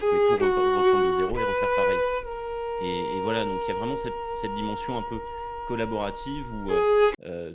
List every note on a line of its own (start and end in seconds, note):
0.00 0.40 G#4
0.40 1.29 F#4
1.35 2.23 B4
2.23 6.68 A#4
6.68 7.13 G#4